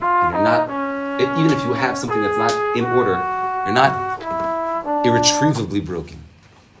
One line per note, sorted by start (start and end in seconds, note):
0.00 0.33 F4
0.33 0.68 D#4
0.68 2.07 C#4
2.09 2.79 G#4
2.79 4.19 F#4
4.19 4.84 E4
4.84 5.54 D4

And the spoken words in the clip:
and you're not, even if you have something that's not in order, you're not irretrievably broken.